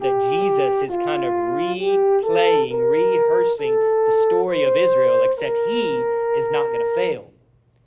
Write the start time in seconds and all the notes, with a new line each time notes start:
0.00 G4
0.88 F4
1.79 G4
2.22 A4
2.70 A#4
3.58 A4
4.48 C5
5.37 A#4